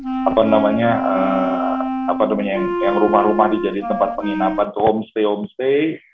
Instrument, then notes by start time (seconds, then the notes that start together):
clarinet
0.00 C4
0.39 C#4
0.85 C4
2.52 F4
3.78 A#3
4.17 D#4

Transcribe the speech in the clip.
apa namanya eh, apa namanya yang rumah-rumah dijadiin tempat penginapan tuh homestay homestay